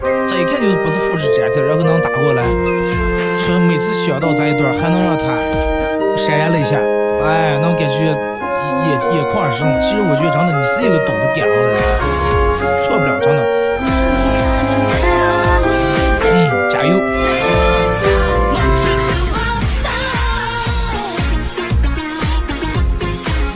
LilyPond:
<<
  \new Staff \with { instrumentName = "trumpet" } { \time 4/4 \tempo 4 = 100 dis''2. d''4 | c''2. f''4 | g''2 ais''4 gis''4~ | gis''2. fis''4~ |
fis''4 f''4 dis''2 | cis''4 f''4 g''2~ | g''4 a''4 g''4 f''4 | e''4 d''2 c''4 | }
  \new Staff \with { instrumentName = "horn" } { \time 4/4 c''4 ais'4 c''4. ais'8~ | ais'4 a'2 ais'4~ | ais'2. c''4~ | c''2 cis''2 |
dis''4. cis''4. c''4 | gis'4 cis''2 c''4~ | c''2.~ c''8 d''8~ | d''8 c''4. b'4 g'4 | }
  \new Staff \with { instrumentName = "trombone" } { \time 4/4 g'2 f'2~ | f'1 | dis'1~ | dis'2 f'2 |
dis'4 f'8 gis'8 ais'8 dis'8 gis'8 fis'8 | f'4 gis'4 ais'4 e'4~ | e'4 f'4 g'4 a'8 g'8~ | g'4 a'4 g'8 f'8 e'4 | }
  \new Staff \with { instrumentName = "tuba" } { \time 4/4 c'4 g4 a4 ais4 | f2. d'4 | dis'2 g4 gis4~ | gis2 cis'8 c'8 ais4 |
c'4 cis'4 fis4 gis4 | cis4 cis'8 c'8 ais4 c'4~ | c'4 f'4 e'4 a8 b8 | c'4 f4 g4 c4 | }
>>